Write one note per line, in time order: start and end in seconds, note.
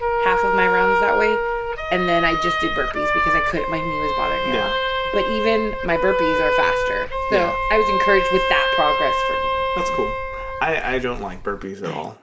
0.00 1.76 A#4
1.76 2.94 D#5
2.94 3.53 D5
3.55 5.88 C5
5.88 7.06 B4
7.10 10.63 C5